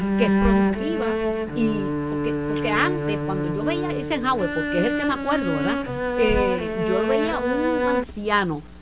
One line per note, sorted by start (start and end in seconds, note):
0.00 0.73 G3
0.74 1.47 A3
1.47 4.39 D3
4.39 5.12 D4
5.13 5.85 C#4
5.85 6.58 B3
6.59 7.30 A3
7.30 8.03 B3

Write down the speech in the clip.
que es productiva y porque, porque antes, cuando yo veía Eisenhower, porque es el que me acuerdo, ¿verdad? Eh, yo lo veía un anciano,